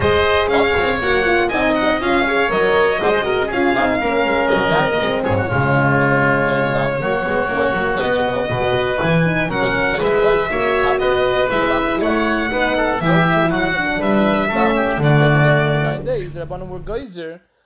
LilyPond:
<<
  \new Staff \with { instrumentName = "violin" } { \time 4/4 \tempo 4 = 120 dis''4 f''4 fis''4 gis''8 fis''8 | f''4 dis''2 f''4~ | f''4 dis''4. cis''4.~ | cis''1 |
dis''2 gis''4 fis''4 | e''2 dis''4 e''4 | fis''2 e''4 fis''4 | e''2 d''2 | }
  \new Staff \with { instrumentName = "oboe" } { \time 4/4 c''4 cis''2 dis''4~ | dis''8 cis''4. c''8 ais'8 gis'4 | ais'2~ ais'8 gis'16 fis'16 f'4~ | f'2 fis'2~ |
fis'4 b'2 ais'4 | b'4 cis''4 b'2 | cis''4 b'8 a'8 g'4 fis'4 | b'4 a'8 g'8 fis'2 | }
  \new Staff \with { instrumentName = "horn" } { \time 4/4 gis'2 fis'8 f'8 dis'4 | f'8 gis'8 ais'4 gis'8 fis'8 f'8 dis'8 | cis'4. c'16 ais16 c'4 gis4~ | gis2 ais8 b8 cis'8 ais8 |
b4 fis'4 e'8 dis'8 cis'4 | gis'4 fis'2 e'4~ | e'4 dis'4 e'4. d'8~ | d'4 cis'4 a2 | }
  \new Staff \with { instrumentName = "double bass" } { \time 4/4 gis4 cis'8 c'8 ais4 c'4 | cis'4 fis4 gis4 cis'8 c'8 | ais8 gis8 fis8 dis8 gis8 gis,8 cis4~ | cis2 fis8 gis8 ais8 fis8 |
b4 b,4 e4 fis4 | gis4 ais4 b4 gis4 | a4 b4 e4 fis4 | g4 a4 d2 | }
>>